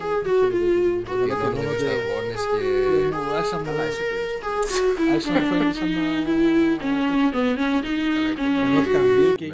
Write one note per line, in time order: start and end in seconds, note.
0.00 0.25 G#4
0.25 0.51 F#4
0.51 1.03 F4
1.06 1.30 F#4
1.30 1.56 G#4
1.56 2.34 A#4
2.35 2.60 G#4
2.60 3.12 F#4
3.12 3.64 G#4
3.65 4.42 A#4
4.42 4.68 G#4
4.69 4.95 F#4
4.97 5.23 E4
5.23 5.75 D4
5.75 6.25 D#4
6.25 6.78 E4
6.80 7.32 C#4
7.32 7.56 B3
7.56 7.82 C#4
7.83 8.35 D#4
8.37 8.85 C#4
8.85 9.36 F#4